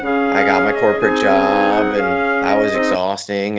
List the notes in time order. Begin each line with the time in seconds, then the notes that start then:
0.00 C#3 C#4 G#4 F5
0.51 C#4
0.74 D#5
1.00 C4 D#4 G#5
1.23 C#4
1.47 D#4
1.72 F#5
1.95 C#4 F5
2.47 D#5
2.72 C4 D#4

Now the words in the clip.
I got my corporate job, and that was exhausting.